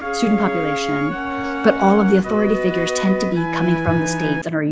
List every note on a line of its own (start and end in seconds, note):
0.00 1.11 C#4
0.00 1.11 G#4
0.00 2.22 C#5
0.00 1.10 F5
1.10 2.22 A#3
1.10 2.22 C#4
1.10 2.21 F#5
2.22 3.33 B3
2.22 3.32 F#4
2.22 4.42 B4
2.22 3.34 D#5
3.32 4.42 E3
3.32 3.88 E4
3.32 4.42 G#5
3.89 4.42 D#4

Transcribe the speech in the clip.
student population but all of the authority figures tend to be coming from the states and are